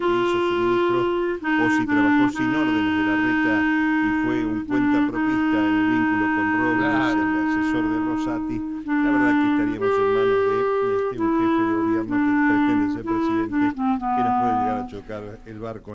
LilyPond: \new Staff \with { instrumentName = "clarinet" } { \time 4/4 \tempo 4 = 129 f'2. dis'4 | d'4 dis'2.~ | dis'2 d'4 dis'4~ | dis'1~ |
dis'2. d'4~ | d'4 g'2. | e'2 d'2 | e'4 d'8 c'8 b2 | }